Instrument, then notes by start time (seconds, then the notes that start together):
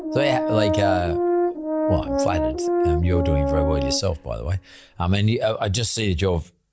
horn
0.00 D#4
1.03 F4
1.55 D#4
2.03 C#4
2.27 D#4
2.54 F4
3.01 C#4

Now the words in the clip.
So, yeah, like, uh, well, I'm flattered. Um, you're doing very well yourself, by the way. I mean, you- I I just see that you've